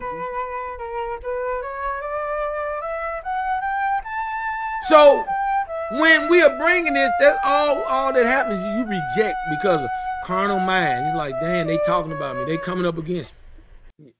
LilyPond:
\new Staff \with { instrumentName = "flute" } { \time 4/4 \tempo 4 = 149 b'2 ais'4 b'4 | cis''4 d''2 e''4 | fis''4 g''4 a''2 | fis''8 a''8 g''4 e''2~ |
e''4 f''4 g''4 e''4~ | e''2 fis''2~ | fis''4. e''8 fis''2 | e''4 d''4 cis''2 | }